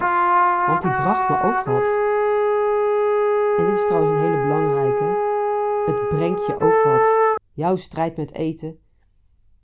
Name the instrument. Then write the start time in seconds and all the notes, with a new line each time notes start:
trombone
0.00 F4
0.83 F#4
1.66 G#4
6.60 A4